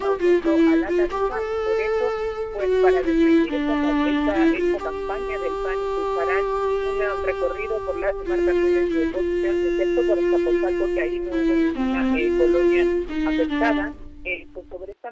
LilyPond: \new Staff \with { instrumentName = "viola" } { \time 4/4 \tempo 4 = 138 g'8 f'8 e'4 f'8 g'8 a'4~ | a'2 fis'4 e'4 | d'2 e'8 f'8 g'4~ | g'1~ |
g'2. f'4~ | f'8 e'8 f'2.~ | f'2 e'4 c'4 | f'2 dis'4 d'4 | }